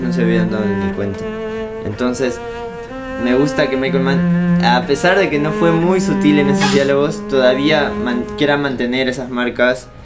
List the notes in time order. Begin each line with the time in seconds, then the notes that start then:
0.00 F3
0.48 G3
0.94 A3
1.95 A#3
2.89 C4
3.85 F3
4.85 A#3
5.32 G#3
5.83 G3
6.80 G#3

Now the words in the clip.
no se habían dado ni cuenta. Entonces me gusta que Michael Mann a pesar de que no fue muy sutil en esos diálogos todavía quiera mantener esas marcas